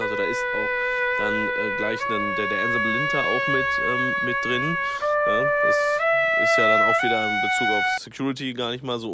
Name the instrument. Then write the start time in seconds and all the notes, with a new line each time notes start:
trumpet
0.00 B4
2.00 C#5
5.00 D5
5.99 E5
6.99 F#5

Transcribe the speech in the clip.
Also da ist auch dann äh, gleich dann der, der Ansible Linter auch mit, ähm, mit drin. Ja, das ist ja dann auch wieder in Bezug auf Security gar nicht mal so